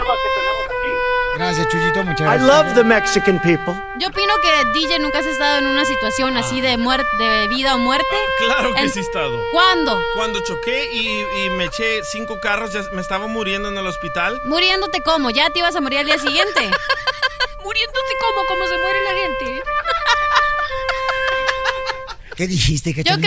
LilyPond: \new Staff \with { instrumentName = "oboe" } { \time 4/4 \tempo 4 = 87 c''4 b'4 a'4 g'4~ | g'2 d''4 c''4~ | c''2 d''4 c''4~ | c''4 ais'2. |
c''4 d''2.~ | d''1~ | d''2 c''2~ | c''8 d''16 e''16 d''4 c''2 | }